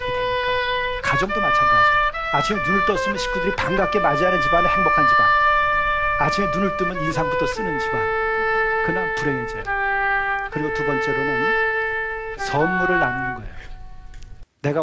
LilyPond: \new Staff \with { instrumentName = "oboe" } { \time 4/4 \tempo 4 = 143 b'2~ b'8 cis''8 d''4~ | d''4 e''4 d''4 c''8 b'8~ | b'8 c''8 d''2.~ | d''1~ |
d''8 cis''8 b'4 a'2~ | a'2. g'4~ | g'4 a'2.~ | a'4. g'8 fis'2 | }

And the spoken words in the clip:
그게 되니까. 가정도 마찬가지예요. 아침에 눈을 떴으면 식구들이 반갑게 맞이하는 집안은 행복한 집안. 아침에 눈을 뜨면 인상부터 쓰는 집안. 그나 불행해져요. 그리고 두 번째로는 선물을 나누는 거예요. 내가